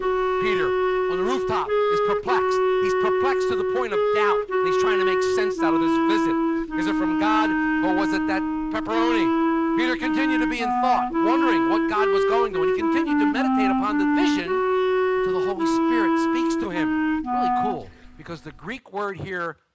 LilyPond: \new Staff \with { instrumentName = "clarinet" } { \time 4/4 \tempo 4 = 108 fis'2. gis'4 | fis'2. gis'4 | fis'2 e'2 | dis'1 |
e'2 dis'4 b4 | e'4. g'4 fis'8 e'8 d'8 | c'4 d'4 fis'2 | e'2 dis'4 b4 | }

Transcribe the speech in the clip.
Peter on the rooftop is perplexed. He's perplexed to the point of doubt, and he's trying to make sense out of this visit. Is it from God, or was it that pepperoni? Peter continued to be in thought, wondering what God was going to, and he continued to meditate upon the vision until the Holy Spirit speaks to him. Really cool, because the Greek word here